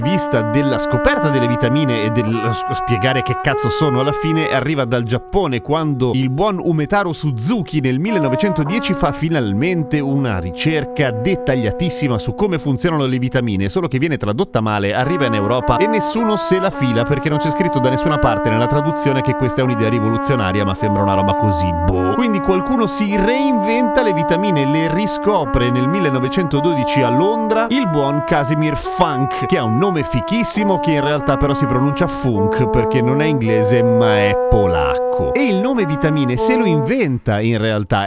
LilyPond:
\new Staff \with { instrumentName = "trombone" } { \time 4/4 \tempo 4 = 52 d'2 fis'4 gis'4 | fis'2. dis'8 cis'8 | b1~ | b4 cis'8 d'8 e'8 cis'8 d'4~ |
d'4 cis'4 d'4 cis'4 | d'2 cis'4 d'4 | e'4 fis'4 e'8 d'8 cis'4 | a4 b2 cis'8 a8 | }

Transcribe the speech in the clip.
vista della scoperta delle vitamine e del spiegare che cazzo sono alla fine arriva dal Giappone quando il buon Umetaro Suzuki nel 1910 fa finalmente una ricerca dettagliatissima su come funzionano le vitamine, solo che viene tradotta male, arriva in Europa e nessuno se la fila perché non c'è scritto da nessuna parte nella traduzione che questa è un'idea rivoluzionaria, ma sembra una roba così boh. Quindi qualcuno si reinventa le vitamine, le riscopre nel 1912 a Londra il buon Casimir Funk, che ha un nome fichissimo che in realtà però si pronuncia Funk perché non è inglese ma è polacco. E il nome vitamine se lo inventa in realtà